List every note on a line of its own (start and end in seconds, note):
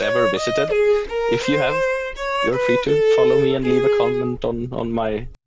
0.00 0.36 C#5
0.36 0.69 D#5
0.69 1.05 G#4
1.09 1.41 A#4
1.41 2.14 C5
2.16 2.52 C#5
2.53 2.86 B4
2.86 3.58 A4
3.62 4.35 G#4